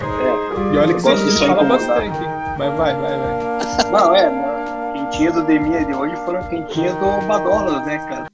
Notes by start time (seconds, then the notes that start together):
0.00 G#3 D#4 G#4 C5
0.51 G3 F4 D5
0.79 F3
1.03 G3 D#4 A#4 D#5
1.53 G#3 C5 F5
1.80 G5
1.93 G#5
2.06 D#3 A#4 G5
2.56 A#3 D4 F5
6.72 D#3 D#4 G5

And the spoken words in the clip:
É. E olha que você, ele fala incomodar. bastante, mas vai, vai, vai. Não, é, não, quentinhas do Demia de hoje foram quentinhas do Badolas, né, cara?